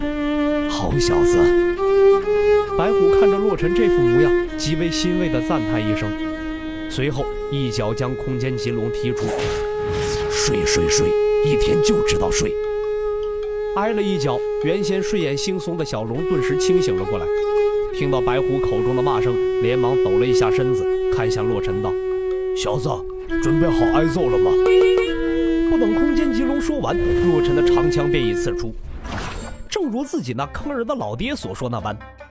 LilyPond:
\new Staff \with { instrumentName = "viola" } { \time 4/4 \tempo 4 = 67 d'4 f'4 g'8 gis'8 g'4 | f'4 dis'2. | gis'1~ | gis'1~ |
gis'2 fis'4 gis'4 | fis'1~ | fis'2 e'4 fis'4 | e'2 f'2 | }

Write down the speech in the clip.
好小子！白虎看着洛尘这副模样，极为欣慰地赞叹一声，随后一脚将空间棘龙踢出。睡睡睡，一天就知道睡。挨了一脚，原先睡眼惺忪的小龙顿时清醒了过来，听到白虎口中的骂声，连忙抖了一下身子，看向洛尘道：“小子，准备好挨揍了吗？”不等空间棘龙说完，洛尘的长枪便已刺出。正如自己那坑人的老爹所说那般，